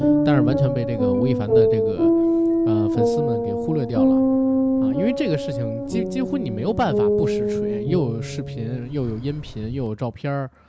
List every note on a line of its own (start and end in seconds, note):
0.00 0.49 D4
0.51 0.98 C#4
0.98 1.47 B3
1.47 1.96 A3
1.98 2.95 E4
2.95 3.93 A#3
3.95 4.91 C4
4.91 5.90 C#4
5.91 6.87 F#3
6.87 7.86 G#3
7.86 8.84 C#3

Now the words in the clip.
但是完全被这个吴亦凡的这个呃粉丝们给忽略掉了。啊，因为这个事情几几乎你没有办法不实锤，又有视频，又有音频，又有照片儿，